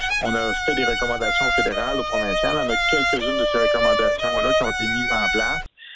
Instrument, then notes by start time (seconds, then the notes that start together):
violin
0.00 F#5
0.10 G#5
0.25 F#5
1.20 F5
1.71 D#5
2.68 F5
3.20 D5
4.18 D#5
4.63 F#5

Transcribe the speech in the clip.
On a fait des recommandations fédérales, au provincial. On a quelques-unes de ces recommandations-là qui ont été mises en place.